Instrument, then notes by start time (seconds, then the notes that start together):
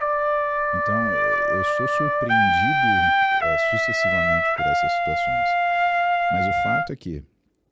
trumpet
0.00 D5
2.28 G5
3.41 E5
4.57 F5